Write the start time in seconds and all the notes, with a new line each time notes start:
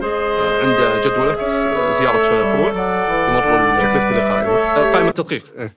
0.00 G#3 G#4 C5 D#5
1.35 C#4 C#5 E5
1.73 B3
2.07 A3 A4
2.41 G3
2.73 F#3 D5 F#5
3.06 E3
3.42 D3
3.75 G3 B4
4.10 E5
4.44 A3 A4 C#5
4.78 G4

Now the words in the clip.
آه، عنده جدولة آه، زيارة فروع يمر checklist اللي قائمة آه، قائمة تدقيق إيه.